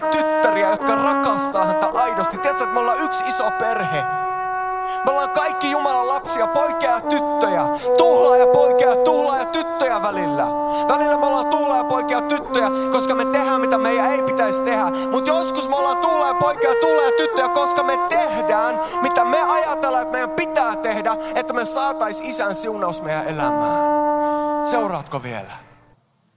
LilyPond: \new Staff \with { instrumentName = "trombone" } { \time 4/4 \tempo 4 = 77 dis'4 cis'4 dis'8 e'8 fis'4~ | fis'1 | e'4 d'4 b2 | e'4 d'2. |
c'1~ | c'16 f'4 ais'4 f'4 dis'8.~ | dis'16 f'4 dis'2~ dis'8.~ | dis'2 d'2 | }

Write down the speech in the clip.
tyttäriä, jotka rakastaa häntä aidosti. Tiedätkö, että me ollaan yksi iso perhe. Me ollaan kaikki Jumalan lapsia, poikia ja tyttöjä. Tuhlaa ja poikia, tuhlaa ja tyttöjä välillä. Välillä me ollaan tuhlaa ja poikia ja tyttöjä, koska me tehdään mitä meidän ei pitäisi tehdä. Mutta joskus me ollaan tuhlaa ja poikia, tuhlaa ja tyttöjä, koska me tehdään mitä me ajatellaan, että meidän pitää tehdä, että me saatais isän siunaus meidän elämään. Seuraatko vielä?